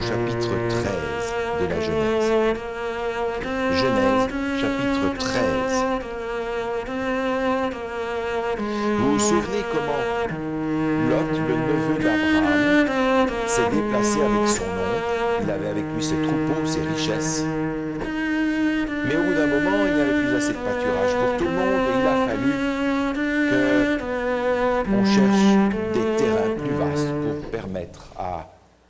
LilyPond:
\new Staff \with { instrumentName = "cello" } { \time 4/4 \tempo 4 = 70 ais,4 ais4 a4 ais4 | c'4 cis'4 c'4 ais4 | c'4 ais4 gis4 ais4 | dis2 dis'8 d'8 c'8 ais8 |
gis4 ais4 dis2~ | dis4 dis'4 d'2 | b4 c'4 cis'4 d'4 | b4 g4 a4 d4 | }